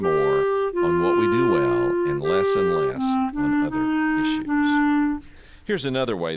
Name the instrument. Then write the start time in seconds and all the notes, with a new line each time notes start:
clarinet
0.00 G4
0.72 F4
2.21 G4
2.93 C4
3.32 D4
3.68 D#4
4.45 D4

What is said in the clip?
more on what we do well and less and less on other issues. Here's another way